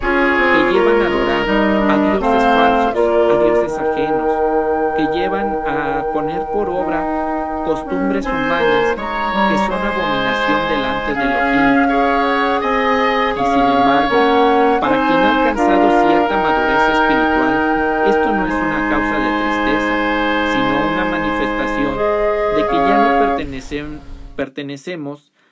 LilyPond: <<
  \new Staff \with { instrumentName = "flute" } { \time 4/4 \tempo 4 = 82 cis''2 dis''4 f''4 | d''4 g''2.~ | g''2.~ g''16 gis''8.~ | gis''16 ais''4 gis''2 f''8.~ |
f''8. fis''8 gis''4 f''4 fis''8.~ | fis''16 gis''4 f''4 g''4.~ g''16~ | g''4~ g''16 gis''2~ gis''8.~ | gis''2 dis''4 f''4 | }
  \new Staff \with { instrumentName = "oboe" } { \time 4/4 gis'4 ais'2 c''4 | ais'1~ | ais'2.~ ais'16 c''8.~ | c''16 cis''4 c''2 gis'8.~ |
gis'16 cis''4 dis''4 cis''4.~ cis''16~ | cis''16 c''4 ais'2~ ais'8.~ | ais'4~ ais'16 c''2~ c''8.~ | c''2. cis''4 | }
  \new Staff \with { instrumentName = "clarinet" } { \time 4/4 f'2 dis'8 d'8 c'4 | f'4 dis'2.~ | dis'1~ | dis'2.~ dis'16 cis'8.~ |
cis'16 gis'2. cis'8.~ | cis'16 dis'4 f'4 dis'4.~ dis'16~ | dis'1~ | dis'2 gis'2 | }
  \new Staff \with { instrumentName = "bassoon" } { \time 4/4 cis'8 c'8 ais8 gis8 g4 a4 | ais4 dis2.~ | dis4~ dis16 dis'4. cis'8 c'8 ais16~ | ais16 gis8 g8 gis2 cis'8.~ |
cis'4~ cis'16 c'4 cis'4 ais8.~ | ais16 c'4 d'4 dis'4.~ dis'16~ | dis'16 dis4 gis2~ gis8.~ | gis2. cis'4 | }
>>